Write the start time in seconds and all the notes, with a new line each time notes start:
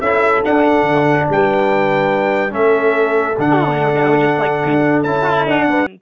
0.00 C#4 E4 A4 E5
0.44 D4 F#5
0.82 D3
1.29 G3 B4 G5
2.50 A3 C#4 A4 E5
3.38 D3 D4 F#5
4.64 D4
5.03 C#4 E4 A5
5.45 D4 F#5
5.69 B4